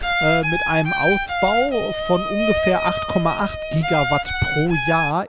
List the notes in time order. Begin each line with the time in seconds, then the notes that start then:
0.02 F5
0.42 G#5
0.85 G5
1.28 F5
1.70 D#5
3.82 F5
4.25 F#5
4.70 G#5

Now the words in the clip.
äh, mit einem Ausbau von ungefähr 8,8 Gigawatt pro Jahr